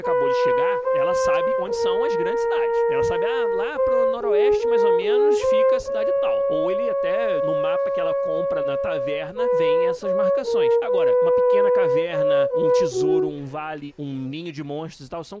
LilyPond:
\new Staff \with { instrumentName = "horn" } { \time 4/4 \tempo 4 = 144 b'2 c''2 | ais'1~ | ais'4 c''4 gis'4 ais'4 | gis'4 c''4 cis''2~ |
cis''1~ | cis''2~ cis''8 b'4. | cis''4 ais'4 b'2~ | b'4 cis''4 b'4 fis'4 | }